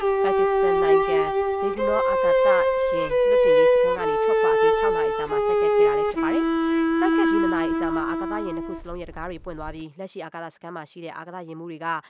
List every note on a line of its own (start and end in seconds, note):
0.00 1.76 G4
1.77 3.09 C5
3.09 3.97 B4
3.97 5.28 A4
5.28 6.14 G#4
6.14 8.79 E4